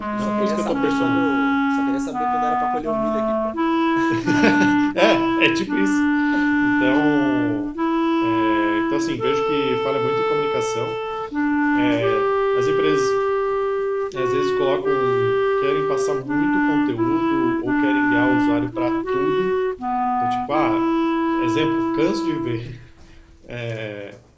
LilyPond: \new Staff \with { instrumentName = "clarinet" } { \time 4/4 \tempo 4 = 85 gis4 cis'2 b4 | a4 e'4 d'4 e'4 | d'2. e'4~ | e'4 a'2. |
d'4 g'2. | fis'4 g'2 d'4 | e'4 d'4. e'8 fis'4 | b4 e'2. | }